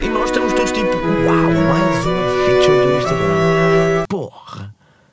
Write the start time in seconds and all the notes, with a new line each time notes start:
0.00 B3 D#4 F#4 B4
1.01 E3 E4 G#4
1.53 A#4 C#5
2.03 B2 F#4 B4 D5
3.04 E3 G4 C#5 E5